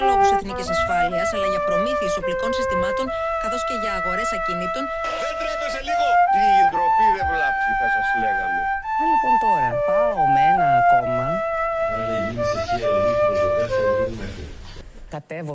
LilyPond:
\new Staff \with { instrumentName = "flute" } { \time 4/4 \tempo 4 = 136 g'4 b8 e''8 f''8 e''8 d''4~ | d''4 c''2 e''4~ | e''1~ | e''4~ e''16 f''4 g''4 a''8.~ |
a''16 g''2.~ g''8. | a''2 d''4 g''4 | f''4 e''2. | d''8 e''16 f''16 d''2 c''4 | }